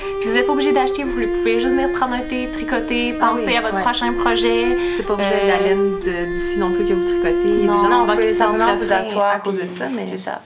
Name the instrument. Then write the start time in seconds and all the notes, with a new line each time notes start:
viola
0.00 G4
1.03 F4
2.04 D#4
4.01 F4
5.03 G4
6.01 F4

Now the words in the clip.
Puis vous n'êtes pas obligé d'acheter, vous pouvez juste venir prendre un thé, tricoter, Ah penser oui, à votre ouais. prochain projet. C'est pas obligé d'être de la Euh, laine de- d'ici non plus que vous tricotez. Il y a des gens Non, souvent qui vous asseoir à cause de ça, mais ça.